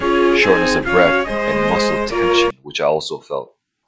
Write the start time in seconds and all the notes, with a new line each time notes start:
0.00 C#4 F4 G#4 C#5
0.40 C4 D#4 G#5
0.84 C#4 F4 C#5 F5
1.06 F#4
1.23 G#3 G#4 C5 D#5
2.09 A#3 F4 A#4 C#5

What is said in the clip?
shortness of breath, and muscle tension, which I also felt.